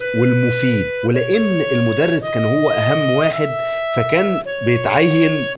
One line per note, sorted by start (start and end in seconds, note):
0.00 1.11 B4
1.13 2.21 C#5
2.21 3.32 D#5
3.32 4.43 E5
4.44 5.56 C#5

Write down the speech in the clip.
والمفيد ولأن المدرس كان هو أهم واحد فكان بيتعين